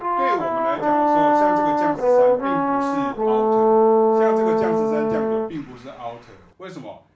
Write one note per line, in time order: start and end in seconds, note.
0.00 0.39 F4
0.39 0.78 E4
0.79 1.97 D4
1.99 2.38 B3
2.38 3.15 C#4
3.15 5.52 A3